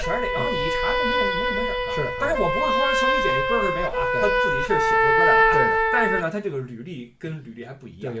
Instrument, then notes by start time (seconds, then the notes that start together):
oboe
0.02 B4
2.34 C5
3.92 B4
4.69 A4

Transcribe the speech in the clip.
全是这个。然后你一查，没什么没什么回事儿啊。是。但是我不是说圣一姐那个歌是没有啊，对。她自己是写出歌来了啊。对的，但是呢，他这个履历跟履历还不一对，样有。